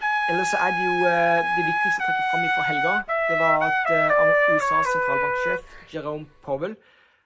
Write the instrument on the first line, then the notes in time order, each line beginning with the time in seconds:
trumpet
0.00 G#5
1.99 F#5
3.08 E5
3.60 F#5
3.85 E5
4.09 D5
4.60 C#5
4.85 B4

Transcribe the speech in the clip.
Ellers er det jo eh, det viktigste å trekke fram fra helga. Det var at eh, USAs sentralbanksjef Jerome Powell